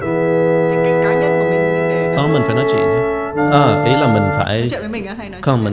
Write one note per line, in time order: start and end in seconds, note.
0.00 2.24 E3
0.00 2.22 B3
0.00 2.21 G#4
0.00 3.34 E5
2.21 3.32 A3
2.21 4.43 A4
2.27 3.34 C#4
3.32 4.44 D3
3.32 4.44 D4
3.32 4.44 F5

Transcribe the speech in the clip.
thế cái cá nhân của mình mình để ở Đó đâu mình phải nói chuyện chứ. À, ý là mình phải nói chuyện với mình hay nói chuyện không với- mình